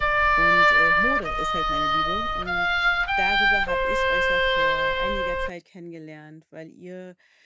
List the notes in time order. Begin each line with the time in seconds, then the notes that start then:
0.00 D5
1.24 D#5
2.45 F5
3.07 G5
3.67 C5